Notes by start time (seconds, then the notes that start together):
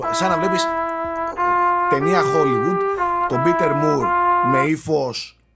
0.02 E4
1.36 F4
2.00 G4
2.97 F4
3.32 E4
4.01 F4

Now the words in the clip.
σαν να βλέπεις ε, ταινία Hollywood, τον Peter Moore με ύφος